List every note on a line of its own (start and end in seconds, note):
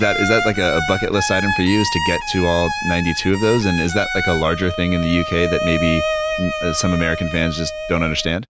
0.00 0.53 F5
0.53 1.09 F#5
1.13 1.66 G#5
1.66 2.21 A#5
2.21 3.32 G#5
3.33 3.60 A#5
3.62 3.88 G#5
3.88 4.44 F#5
4.44 8.33 D#5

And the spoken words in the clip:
that is that like a, a, bucket list item for you? Is to get to all ninety two of those, and is that like a larger thing in the UK that maybe mm, uh, some American fans just don't understand?